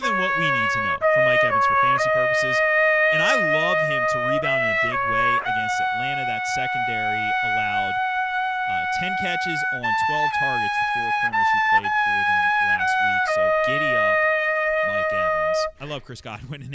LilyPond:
\new Staff \with { instrumentName = "trumpet" } { \time 4/4 \tempo 4 = 122 cis''2 dis''4 cis''4 | dis''1~ | dis''4 e''4 cis''4 fis''4~ | fis''1~ |
fis''1 | a''4 gis''2 a''4 | gis''2 fis''4 dis''4~ | dis''1 | }